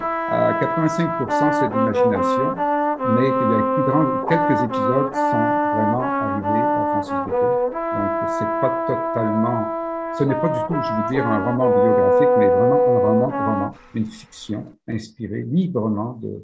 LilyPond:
\new Staff \with { instrumentName = "trombone" } { \time 4/4 \tempo 4 = 140 e'2. d'4 | c'8 b8 c'4 d'4 c'4~ | c'2 d'4 c'4 | d'2 cis'4 d'4~ |
d'8 cis'8 b4 e'2~ | e'1 | dis'4 e'4 cis'4 b4~ | b2. cis'4 | }